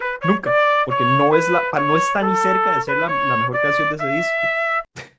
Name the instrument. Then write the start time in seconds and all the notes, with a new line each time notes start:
trumpet
0.00 B4
0.21 C#5
0.45 D5
0.89 C#5
1.31 B4
1.76 C#5
2.21 A4
2.87 B4
3.07 C#5
3.52 D5
3.99 E5